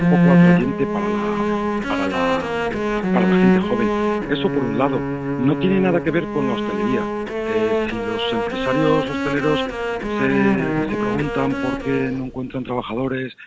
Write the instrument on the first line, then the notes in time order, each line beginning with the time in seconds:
cello
0.00 F3
0.61 G#3
1.83 C#4
2.10 C4
2.40 A#3
2.74 G#3
3.02 F#3
3.61 G#3
4.25 C#3
6.05 G#3
7.28 A3
7.90 A#3
8.50 C4
9.07 C#4
9.39 C4
9.69 A#3
10.02 G#3
10.30 G3
10.58 D#3
10.88 G#3
11.21 A#3
11.51 C#4
11.80 A#3